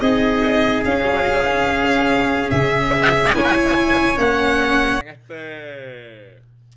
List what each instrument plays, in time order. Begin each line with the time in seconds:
0.00 tuba C4, viola D#4, trumpet G#4, violin D#5
0.84 tuba C#4, viola C#4, violin F5
2.50 tuba C#3, violin E5
3.34 tuba C#4, viola E4, trumpet C#5, violin G#5
4.16 tuba A#3, viola C#4, violin F#5